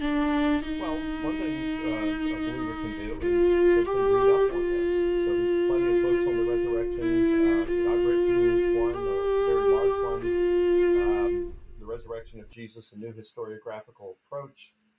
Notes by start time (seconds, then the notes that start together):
0.00 D4
0.62 D#4
3.22 F4
3.85 G4
4.51 F4
7.01 E4
7.67 F4
8.93 G4
10.22 F4